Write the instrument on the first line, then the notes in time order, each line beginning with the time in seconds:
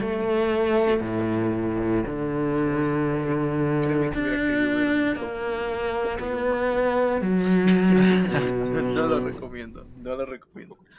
cello
0.00 A3
1.00 A2
2.05 D3
4.13 D4
5.15 A#3
6.19 B3
7.21 F#3
8.27 B2